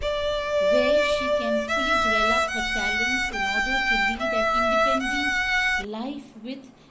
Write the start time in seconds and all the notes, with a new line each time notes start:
0.02 D5
1.67 E5
2.48 F#5
3.32 G5
4.19 E5
5.00 F#5